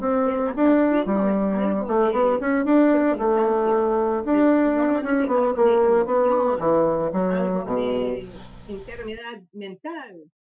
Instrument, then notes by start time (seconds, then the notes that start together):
bassoon
0.00 C4
0.56 D4
1.05 G3
1.87 A3
2.12 B3
2.40 C#4
2.65 D4
3.18 A3
4.25 D4
5.02 C#4
5.27 B3
5.56 A#3
6.05 B3
6.58 E3
7.12 F#3
7.65 B2